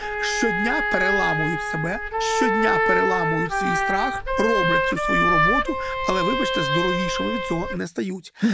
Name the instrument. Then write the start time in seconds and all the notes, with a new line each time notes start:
oboe
0.00 G#4
2.11 A4
3.49 G4
4.26 C5
4.95 D5
5.65 C5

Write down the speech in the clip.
щодня переламують себе щодня переламують свій страх, роблять цю свою роботу, але, вибачте, здоровішими від цього не стають